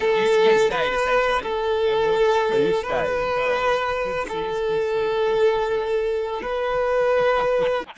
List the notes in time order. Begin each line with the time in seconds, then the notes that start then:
0.00 A4
0.70 B4
1.43 A4
2.83 B4
4.28 A4
6.42 B4